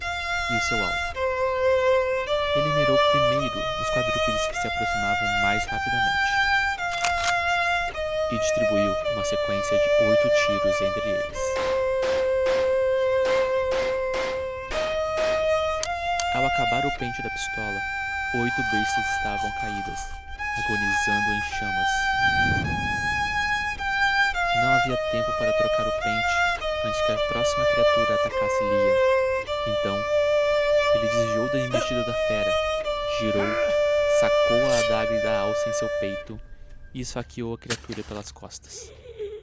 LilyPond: \new Staff \with { instrumentName = "violin" } { \time 4/4 \tempo 4 = 53 f''4 c''4 d''4 dis''4 | f''4 g''4 f''4 dis''4 | d''2 c''2~ | c''4 dis''4 f''4 g''4~ |
g''2 gis''4 g''4 | gis''4 g''8 f''8 dis''4 f''8 dis''8 | d''4 c''4 d''2 | dis''4 d''2. | }